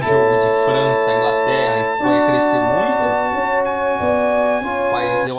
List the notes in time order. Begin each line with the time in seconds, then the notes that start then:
0.00 A3 E4 C#5 A5
1.98 D4 F#4 D5
2.66 C#4
3.00 B3
3.32 C#4 C#5
3.65 G#5
3.98 B3 D5
4.61 C#4 F4 C#5
4.97 B4